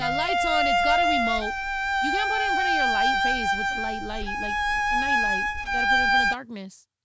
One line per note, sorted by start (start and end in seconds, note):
0.00 1.41 F5
1.41 4.23 G5
4.25 5.65 G#5
5.65 6.34 G5